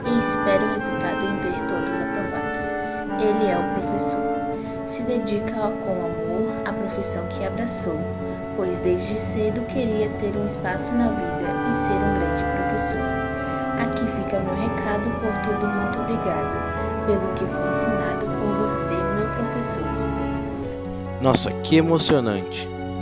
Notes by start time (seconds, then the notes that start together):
0.00 B3 D4 D5 G5
0.79 C4 D#4 C5
1.52 C#4 E4 A#4
1.90 A4
2.29 D4 F#5
3.06 G3 A#4 G5
3.79 D3 A4 F5
4.58 A3 C#4 E5
10.65 D4 F#5
11.41 B3 G4 G5
12.19 F5
12.94 C4 E5
14.44 F#3 A4 D5
15.20 G3 B3 G4
15.61 F4
15.96 G#3 E4
16.73 A3 C#5
17.48 D3 F#4 D5
18.25 E3 E4 C#5
19.00 G#3 B4
19.41 A4
19.77 A2 C#4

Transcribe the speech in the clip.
E espero o resultado em ver todos aprovados. Ele é o professor. Se dedica com amor à profissão que abraçou, pois desde cedo queria ter um espaço na vida e ser um grande professor. Aqui fica meu recado por tudo muito obrigado pelo que foi ensinado por você, meu professor. Nossa, que emocionante!